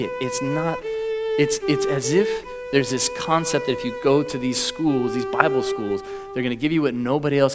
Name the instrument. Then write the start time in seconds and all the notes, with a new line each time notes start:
violin
0.00 B4
0.82 A4
1.60 G4
2.02 A4
2.43 B4
4.86 G4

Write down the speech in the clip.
it. It's not, it's, it's as if there's this concept that if you go to these schools, these Bible schools, they're going to give you what nobody else